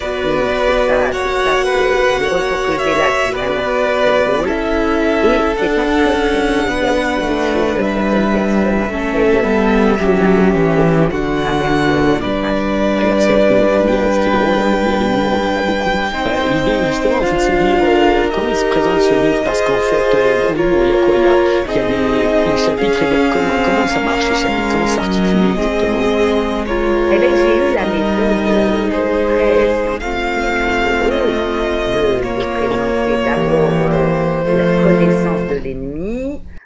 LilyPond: <<
  \new Staff \with { instrumentName = "violin" } { \time 4/4 \tempo 4 = 54 d''4 fis''4. e''8 d''4 | e''4 fis''2 e''4~ | e''2 fis''4 d''4~ | d''8 g''2. f''8~ |
f''8 dis''2 cis''4 dis''8~ | dis''8 f''2 dis''4. | cis''4 dis''4 c''4 f''4 | dis''4 cis''4. c''4. | }
  \new Staff \with { instrumentName = "violin" } { \time 4/4 b'4 cis''8 b'8 cis''4 b'4 | a'2 b'2 | a'4 g'4 fis'4 b'4~ | b'2~ b'8 c''4. |
ais'4. c''4 ais'4 gis'8~ | gis'4. ais'4. gis'4 | ais'2 gis'4 f'4~ | f'2 g'4 f'4 | }
  \new Staff \with { instrumentName = "viola" } { \time 4/4 fis'1 | e'4 d'2. | cis'8 b8 cis'4 d'2~ | d'2~ d'8 dis'4 f'8~ |
f'8 g'4 gis'4 f'4 dis'8~ | dis'8 cis'2~ cis'8 c'4 | f'4 dis'2 c'4~ | c'4 ais2 a4 | }
  \new Staff \with { instrumentName = "cello" } { \time 4/4 b4 ais2 b4 | cis'4 d'8 cis'8 b8 a8 g4 | a8 g8 fis8 e8 d4 g4~ | g2~ g8 c'4 d'8~ |
d'8 dis'4 f'4 ais4 c'8~ | c'8 cis'8 c'8 ais8 gis8 fis8 gis4~ | gis4 g4 gis4 a4~ | a4 ais4 e4 f4 | }
>>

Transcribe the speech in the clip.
mais non, c'est ça, c'est ça. Les retours que j'ai là, c'est vraiment que c'est très drôle. Et c'est pas que très drôle. Il y a aussi des choses, certaines personnes accèdent aux choses un peu plus profondes qui traversent euh, l'ouvrage. À RCF, nous, on aime bien ce qui est drôle, on aime bien l'humour, on en a beaucoup. Euh, L'idée, justement, c'est de se dire euh, comment il se présente ce livre, parce qu'en fait, euh, on l'ouvre, il y a quoi? Il y a, il y a des les chapitres évoquent comment comment ça marche les chapitres, comment s'articuler exactement? Eh ben, j'ai eu la méthode très scientifique, rigoureuse, de, de présenter d'abord la connaissance de l'ennemi,